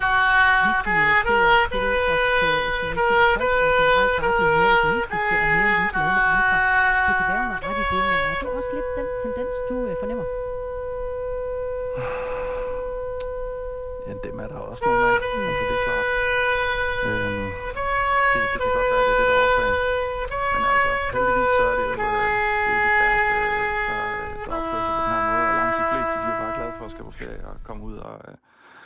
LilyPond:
\new Staff \with { instrumentName = "oboe" } { \time 4/4 \tempo 4 = 71 fis'4 gis'8 ais'8 b'4. ais'8 | b'4 ais'4 gis'4 fis'4~ | fis'4 cis''4 b'2~ | b'1~ |
b'4. ais'8 b'2~ | b'4 cis''4 b'2 | cis''4 b'4 gis'2~ | gis'4 e'2. | }